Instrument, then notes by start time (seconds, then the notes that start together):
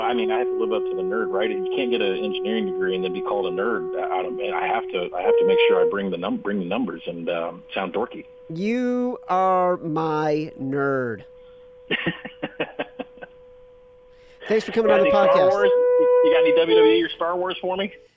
horn
0.00 F#4
5.24 A#4
5.96 B4
14.82 C#5
15.59 B4
16.67 A4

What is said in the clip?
I mean, I have to live up to the nerd, right? You can't get an engineering degree and then be called a nerd. Of, I have to, I have to make sure I bring the num- bring the numbers and um, sound dorky. You are my nerd. Thanks for coming on the podcast. Star Wars? You got any WWE or Star Wars for me?